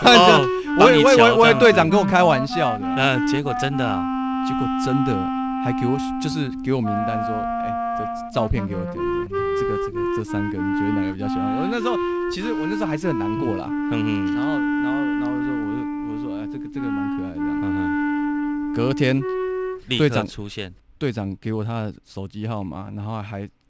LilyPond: \new Staff \with { instrumentName = "clarinet" } { \time 4/4 \tempo 4 = 97 fis'4 d'4 a4 g8 a8 | b8 c'8 d'8 b8 c'2~ | c'2. ais4~ | ais4. a16 g16 f8 f'8 g'4 |
f'8 dis'8 d'4 c'4 f'4 | dis'4 e'4 d'2~ | d'2. cis'4 | d'2. fis'4 | }